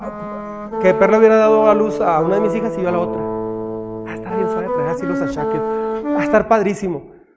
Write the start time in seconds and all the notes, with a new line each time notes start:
0.00 G#3
0.70 A3
1.41 D3
2.14 E3
2.84 A2
4.27 A3
4.65 B3
4.97 C#4
5.35 A3
6.02 D4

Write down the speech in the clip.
que Perla hubiera dado a luz a una de mis hijas y yo a la otra. A estar bien suave, traer así los achaques, a estar padrísimo.